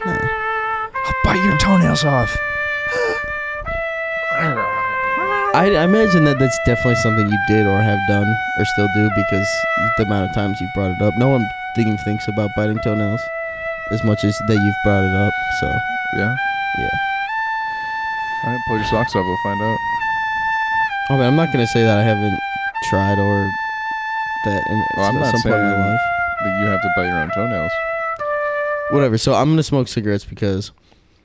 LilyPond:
\new Staff \with { instrumentName = "trumpet" } { \time 4/4 \tempo 4 = 66 a'4 c''4 d''2 | e''4 c''4 d''4 e''4 | g''4 fis''4 e''4 fis''4~ | fis''2 e''2 |
fis''2 g''4 a''4~ | a''4 ais''4 a''4 g''4~ | g''4 a''2. | f''4 e''8 f''16 g''16 e''4 d''4 | }